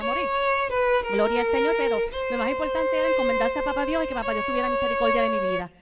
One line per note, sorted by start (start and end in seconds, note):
0.00 0.70 C#5
0.70 1.03 B4
1.03 2.09 A#4
2.11 4.22 C5
4.22 5.62 C#5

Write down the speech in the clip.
a morir. Gloria al Señor, pero lo más importante era encomendarse a Papá Dios y que Papá Dios tuviera misericordia de mi vida.